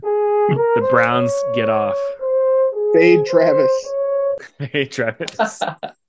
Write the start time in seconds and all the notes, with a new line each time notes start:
0.02 G#4
0.55 A#4
0.80 C5
1.09 C#5
2.19 C5
2.72 G#4
3.27 C5
3.83 C#5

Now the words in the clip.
the Browns get off. Fade Travis. hey Travis.